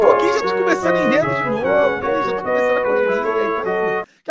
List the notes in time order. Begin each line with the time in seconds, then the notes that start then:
0.00 C#4 F4 G#4 C#5
0.40 F#3 F#4 A#4
0.81 F3 C5 D#5
1.01 D#3
1.21 C#3 G#4 C#5 E5
1.43 B4
1.54 G#5
1.61 F#3 C#4 A#4 F#5
1.80 G#3 B4
2.01 A#3 F#4 C#5
2.22 F#3 A#4
2.44 B3 B4 D#5
2.84 G#3 B4
3.07 E4
3.23 A3 A4 C#5
3.43 E4
3.56 A4
3.64 F#3 F#4 D#5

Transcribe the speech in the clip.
pouquinho já tá começando enredo de novo, e já tá começando a correria, então, daqui